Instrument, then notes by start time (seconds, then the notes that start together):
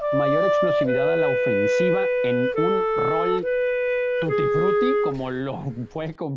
clarinet
0.00 D5
0.85 B4
2.54 A4
3.42 B4
4.27 G#4